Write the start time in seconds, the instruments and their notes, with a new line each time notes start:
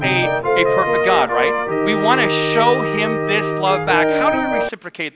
0.00 tuba C3, trombone D#4, horn D#5, trumpet G5
0.22 tuba A#3, horn D5
0.43 tuba A3, trombone F4, horn C5, trumpet F5
0.64 trumpet D#5
0.84 tuba A#3, horn A#4
1.06 trombone G4
1.28 trombone F4, trumpet D5
1.66 tuba D#3, trombone G4, trumpet D#5
3.65 trombone G#4, trumpet F5
3.87 tuba D#4, trombone A#4, horn D#5, trumpet G5
4.09 tuba D4
4.25 trombone D#4
4.31 tuba C4
4.49 tuba A#3, horn D5